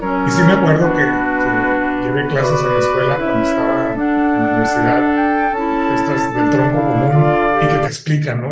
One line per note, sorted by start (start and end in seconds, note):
0.00 0.79 F#3
0.00 0.79 C#4
0.00 0.79 A#4
0.00 0.79 C#5
0.79 2.38 B2
0.79 2.37 D4
0.79 2.36 F#4
0.79 2.37 B4
2.36 3.17 B3
2.36 3.16 F#4
2.36 3.55 B4
2.36 3.16 D5
3.16 3.95 C#4
3.16 3.95 E4
3.16 3.97 E5
3.56 7.10 A4
3.95 5.51 D4
3.95 5.54 D4
3.95 5.16 F#5
5.16 5.54 G5
5.51 6.30 C#4
5.51 6.32 E4
5.51 6.72 A5
6.32 6.72 D4
6.32 7.11 D4
6.73 7.11 E4
6.73 7.88 F5
7.10 7.88 D3
7.10 7.50 F4
7.10 7.88 D5
7.52 7.88 G4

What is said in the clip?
Y sí me acuerdo que, que, llevé clases en la escuela cuando estaba en, la universidad estas del tronco común y que te explican, ¿no?